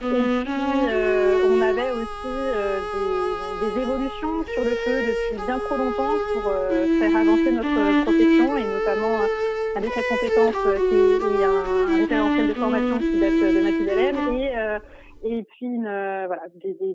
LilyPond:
\new Staff \with { instrumentName = "viola" } { \time 4/4 \tempo 4 = 134 b4 cis'4 fis'2 | gis'1~ | gis'2 ais'2 | gis'2. e'4~ |
e'4 d'4 e'4 a'4~ | a'2 b'4 a'8 g'8 | fis'4 g'4 fis'8 e'8 d'4 | b4 e'2 fis'8 d'8 | }